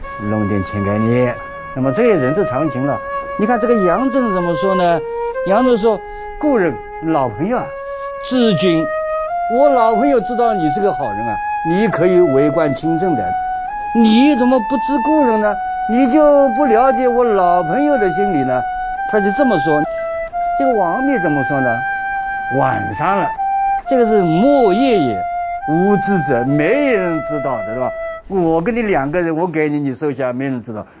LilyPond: \new Staff \with { instrumentName = "flute" } { \time 4/4 \tempo 4 = 68 cis''2 dis''4 cis''4 | dis''8 cis''8 c''8 ais'8 c''8 gis'4.~ | gis'8 cis''4 dis''4 f''4 fis''8~ | fis''8 gis''4 e''4 fis''4 gis''8~ |
gis''8 a''4 fis''4 g''4 fis''8~ | fis''4. g''4 e''8 f''8 g''8~ | g''2 a''8 g''8 f''4~ | f''4 g''4 e''2 | }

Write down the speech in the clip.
弄点钱给你。那么这也人之常情了。你看这个杨震怎么说呢？杨震说：“故人，老朋友啊，知君，我老朋友知道你是个好人啊，你可以为官清正的。你怎么不知故人呢？你就不了解我老朋友的心理呢？”他就这么说。这个王密怎么说呢？晚上了，这个是莫夜也。无知者没人知道的是吧？我跟你两个人，我给你，你收下，没人知道。